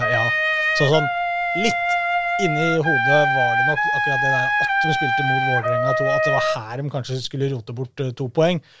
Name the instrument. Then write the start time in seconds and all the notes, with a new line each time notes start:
trumpet
0.00 D#5
0.92 F5
2.82 G5
3.75 G#5
4.68 G5
5.62 D#5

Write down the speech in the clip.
ja. Så sånn, litt inni hodet var det nok akkurat det der at de spilte mot Vålerenga 2, at det var her de kanskje skulle rote bort eh, to poeng.